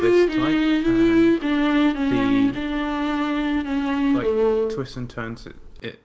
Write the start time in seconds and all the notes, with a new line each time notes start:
0.00 F4
0.28 D#4
0.83 E4
1.41 D4
1.94 C#4
2.55 D4
3.64 C#4
4.21 A3